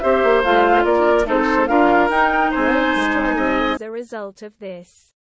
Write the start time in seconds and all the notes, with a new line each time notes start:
0.00 C4 G4 C5 E5
0.23 A#3
0.43 A3 F4 F5
0.84 A#3 A#4 D5
1.24 C4 D#4 A4 C5
1.67 D4 F4 A#4 F5
2.09 D#4 G5
2.50 C4 C5 G#5
2.95 G#3
3.36 C4 D#5